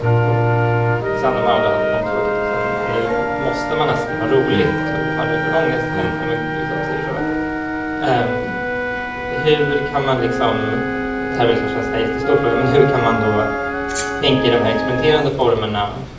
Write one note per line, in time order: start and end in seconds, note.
0.00 1.00 A#2
0.00 0.99 D4
0.00 1.03 F4
0.00 1.02 A#4
0.99 2.01 G3
0.99 3.02 D#4
0.99 2.02 A#4
0.99 2.04 D#5
2.02 3.06 G#3
2.02 3.04 C5
2.02 4.06 F5
3.06 4.07 A#3
3.06 4.07 D4
3.06 8.15 A#4
4.06 7.14 D#3
4.06 12.20 D#4
4.06 7.11 G5
7.14 8.13 D#4
7.14 12.22 F#5
8.13 10.16 B3
8.13 10.16 B4
10.16 12.20 C4
10.16 15.25 G#4
12.20 14.23 C#4
12.20 13.71 F5
13.71 14.22 F#5
14.23 15.27 C4
14.23 15.25 D#4
14.23 15.26 G#5